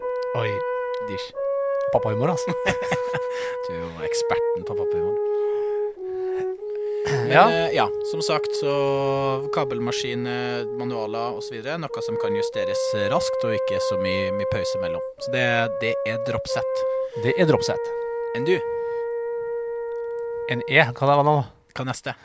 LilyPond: \new Staff \with { instrumentName = "horn" } { \time 4/4 \tempo 4 = 91 b'2 cis''4 b'4~ | b'2 ais'4 gis'4~ | gis'4 fis'4 gis'2~ | gis'1~ |
gis'2 ais'4 c''4~ | c''2. cis''4~ | cis''4 c''4 ais'2~ | ais'1 | }